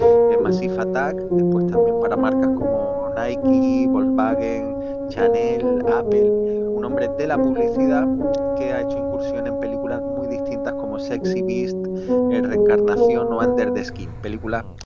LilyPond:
\new Staff \with { instrumentName = "tuba" } { \time 4/4 \tempo 4 = 139 ais4 fis2 f4 | ais4 c'4 cis'2 | c'2 cis'2 | ais4 b8 ais8 gis2 |
cis'4 c'8 ais8 c'4 cis'4~ | cis'1~ | cis'2 fis2 | b4 gis4 ais4 b4 | }